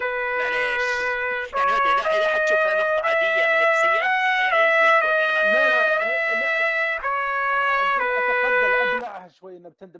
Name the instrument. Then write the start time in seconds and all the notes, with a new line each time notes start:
trumpet
0.00 B4
1.52 C#5
2.03 D#5
3.02 E5
4.01 F#5
4.51 E5
5.01 D#5
5.98 E5
7.03 C#5
7.99 B4